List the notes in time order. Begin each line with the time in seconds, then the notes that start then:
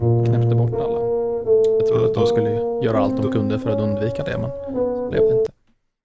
0.00 A#2
0.72 A#3
1.45 A3
2.16 A#3
2.92 C4
3.64 C#4
4.74 B3
5.14 A3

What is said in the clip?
knäppte mm. bort alla. Jag trodde att de skulle göra allt de då, kunde för att undvika det, men så blev det inte.